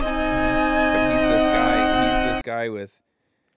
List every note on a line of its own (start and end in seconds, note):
0.00 2.41 C4
0.00 2.41 D#4
0.00 2.40 D#5
0.00 1.22 G#5
1.22 2.41 F#5